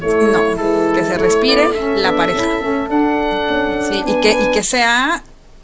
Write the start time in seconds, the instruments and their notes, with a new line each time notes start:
0.00 saxophone A3, tuba A3, horn E4, oboe C#5
0.56 saxophone E3, tuba G#3, oboe A4
1.16 tuba A3, saxophone A3, oboe C#5
1.45 saxophone B3, oboe D5
1.71 saxophone C#4, horn A4, oboe E5
2.02 tuba B3, saxophone D4
2.33 tuba C#4, saxophone E4
2.60 tuba A3, saxophone C#4
2.88 saxophone D4, tuba D4, oboe F#5
3.47 tuba C#4
4.03 tuba B3, horn B4, oboe G#5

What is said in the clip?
No, que se respire la pareja. Ok. Sí, y que, y que sea,